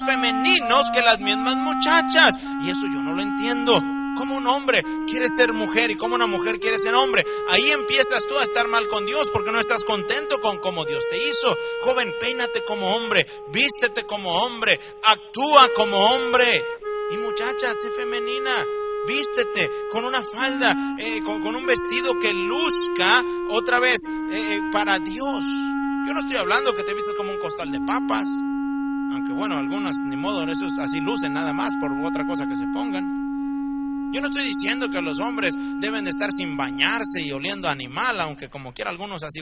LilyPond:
\new Staff \with { instrumentName = "clarinet" } { \time 4/4 \tempo 4 = 50 c'8 ais8 c'4 cis'2 | dis'4 f'8 g'8 gis'2~ | gis'4 ais'2 gis'4~ | gis'4 ais'4 gis'2~ |
gis'4 cis'8 dis'8 f'2 | dis'4 cis'4 gis'4 cis'4~ | cis'1~ | cis'1 | }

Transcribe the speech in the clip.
femeninos que las mismas muchachas. Y eso yo no lo entiendo. Cómo un hombre quiere ser mujer y cómo una mujer quiere ser hombre. Ahí empiezas tú a estar mal con Dios porque no estás contento con cómo Dios te hizo. Joven, peínate como hombre, vístete como hombre, actúa como hombre. Y muchacha, sé femenina. Vístete con una falda, eh, con, un vestido que luzca otra vez eh, eh, para Dios. Yo no estoy hablando que te vistas como un costal de papas. Aunque bueno, algunas ni modo, eso así lucen nada más por otra cosa que se pongan. Yo no estoy diciendo que los hombres deben de estar sin bañarse y oliendo a animal, aunque como quiera algunos así